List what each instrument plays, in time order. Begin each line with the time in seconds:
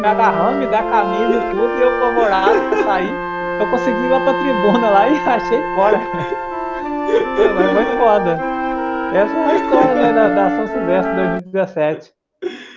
0.00 bassoon G3, clarinet G4, oboe A#4, flute E5
0.77 bassoon A3, clarinet F4, oboe C5, flute F5
1.55 bassoon A#3, oboe D5, flute G5
2.27 bassoon C4, clarinet E4, oboe C5
3.02 bassoon F3, clarinet F4, flute A5
6.10 bassoon F4
6.50 bassoon E4
6.82 bassoon D4, oboe D5
7.22 bassoon C4
7.62 bassoon A#3, flute G5
8.36 bassoon C4, clarinet E4, oboe C5
8.75 oboe A#4
9.13 bassoon C#4, oboe A4, flute A5
9.88 bassoon D4, clarinet D4, flute F5
10.66 bassoon A3, clarinet C#4, flute E5
11.01 oboe G4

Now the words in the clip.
me agarrando, me dar camisa e tudo, e eu apavorado para sair. Eu consegui ir lá pra tribuna lá e achei fora. Mas foi foda. Essa é a história né, da, da São Silvestre 2017.